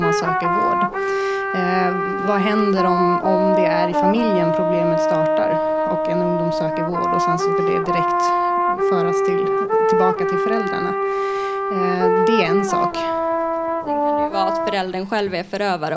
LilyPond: \new Staff \with { instrumentName = "trombone" } { \time 4/4 \tempo 4 = 130 gis'8 fis'8 f'4 g'2~ | g'2 f'4 dis'4~ | dis'8 d'8 dis'2.~ | dis'2. f'4 |
g'4 f'2 g'4~ | g'4 a'4 g'2~ | g'2 a'4 g'8 f'8 | e'2 d'4 e'4 | }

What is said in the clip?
man söker vård. Eh, vad händer om, om det är i familjen problemet startar och en ungdom söker vård och sen så ska det direkt föras till, tillbaka till föräldrarna? Eh, det är en sak. Sen kan det ju vara att föräldern själv är förövare